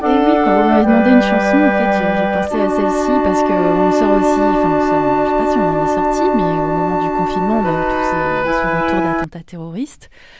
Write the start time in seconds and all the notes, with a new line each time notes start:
0.00 D4 A4 D5 F#5
0.83 G3 B4 G5
2.49 D4 F#4 A5
7.62 D#4 B4
8.43 E4 G#5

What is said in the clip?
Et eh oui, quand vous m'avez demandé une chanson, en fait, j'ai pensé à celle-ci parce que on sort aussi, enfin, on sort, je sais pas si on en est sorti, mais au moment du confinement, on a eu tout ces, ce retour d'attentats terroristes